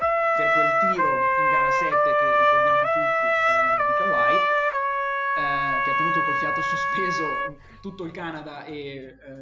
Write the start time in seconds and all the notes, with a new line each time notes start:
0.00 E5
0.97 C5
1.90 D5
2.84 E5
3.78 D5
4.72 C#5